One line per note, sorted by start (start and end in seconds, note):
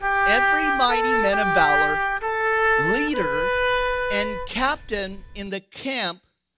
0.00 0.88 G4
0.88 1.31 A4
1.31 2.21 G4
2.21 3.10 A4
3.13 4.47 B4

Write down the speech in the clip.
every mighty man of valor, leader, and captain in the camp